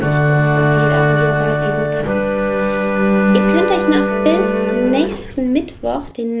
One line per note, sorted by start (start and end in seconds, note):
0.00 2.04 D3
0.00 2.04 A3
0.00 2.03 F#4
0.00 2.06 D5
2.04 4.08 G3
2.04 5.11 G3
2.04 5.09 D4
2.04 5.11 B4
4.09 5.11 A3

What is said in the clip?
wichtig, dass jeder Yoga üben kann. Ihr könnt euch noch bis nächsten Mittwoch, den